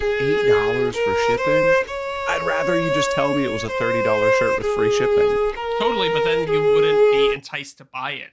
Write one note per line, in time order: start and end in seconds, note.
0.00 0.91 G#4
0.94 1.37 A#4
1.37 1.83 C5
1.87 3.68 C#5
3.68 4.60 C5
4.61 5.53 G#4
5.56 6.46 A#4
6.46 7.36 G#4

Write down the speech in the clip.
eight dollars for shipping. I'd rather you just tell me it was a thirty dollar shirt with free shipping. Totally, but then you wouldn't be enticed to buy it.